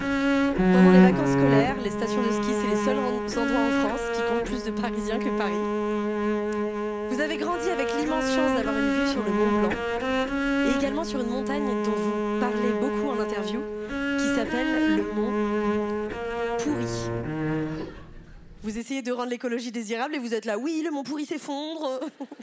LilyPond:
\new Staff \with { instrumentName = "cello" } { \time 4/4 \tempo 4 = 108 cis'4 fis4 cis4 gis4~ | gis2 cis'4 ais4 | gis1~ | gis4. ais4 c'4 cis'8~ |
cis'8 gis4 ais8 c'8 cis'4 gis8~ | gis1~ | gis4 cis'4 dis'4 gis4~ | gis4 ais4 ais,4 dis4 | }